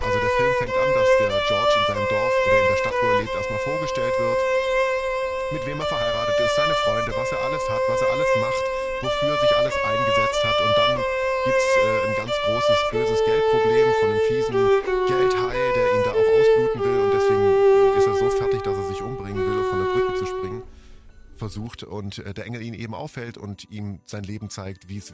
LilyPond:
\new Staff \with { instrumentName = "violin" } { \time 4/4 \tempo 4 = 93 b'4 c''4 d''4 c''4~ | c''8 b'8 c''2.~ | c''4 d''2 c''4~ | c''2 d''4 cis''4 |
d''4 c''2 d''4 | a'2~ a'8 g'8 fis'4 | b'4 a'4 g'2~ | g'2 fis'2 | }